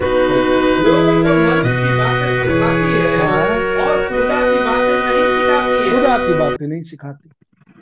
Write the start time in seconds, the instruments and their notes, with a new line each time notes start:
0.00 tuba B3, cello D#4, clarinet F#4, oboe B4
0.81 tuba E3, cello E4, clarinet G#4
1.23 clarinet A#4, oboe C#5
1.62 tuba B2, cello F#4, clarinet B4, oboe D#5
2.45 tuba E3, cello G#4, oboe C#5
3.26 tuba F#3, cello F#4, clarinet A#4
4.08 tuba B3, clarinet B4, oboe D#5